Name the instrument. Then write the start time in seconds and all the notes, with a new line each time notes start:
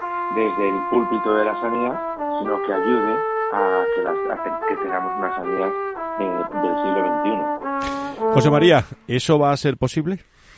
trombone
0.00 F4
1.91 E4
2.17 D4
2.44 G4
2.72 A4
3.55 A#4
4.06 G4
4.36 E4
4.61 A4
4.76 G4
4.88 F#4
5.42 G4
5.96 E4
6.51 D4
7.62 C#4
8.17 A3